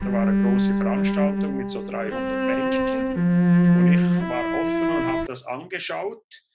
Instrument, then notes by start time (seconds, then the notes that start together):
cello
0.00 G3
2.11 C4
3.15 F3
4.20 E4